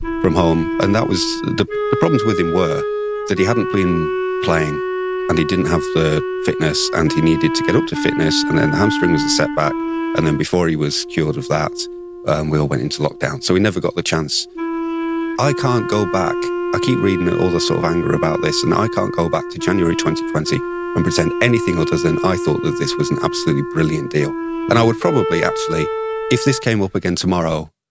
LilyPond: \new Staff \with { instrumentName = "clarinet" } { \time 4/4 \tempo 4 = 72 e'2 gis'2 | fis'1~ | fis'8 e'4 d'2 e'8~ | e'8 f'2.~ f'8~ |
f'4. e'4 f'4.~ | f'2.~ f'8 e'8~ | e'8 f'2.~ f'8~ | f'4 e'4 a'2 | }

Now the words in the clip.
from home, and that was the the problems with him were that he hadn't been playing, and he didn't have the fitness, and he needed to get up to fitness, and then the hamstring was a setback, and then before he was cured of that, um, we all went into lockdown, so we never got the chance. I can't go back. I keep reading all the sort of anger about this, and I can't go back to January 2020 and pretend anything other than I thought that this was an absolutely brilliant deal. And I would probably actually, if this came up again tomorrow